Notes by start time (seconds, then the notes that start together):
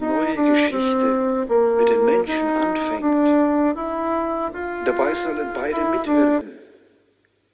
0.00 D#4
0.35 D4
0.70 C4
1.48 A#3
2.26 D#4
3.00 D4
3.75 E4
4.53 F4
5.71 E4
6.06 D4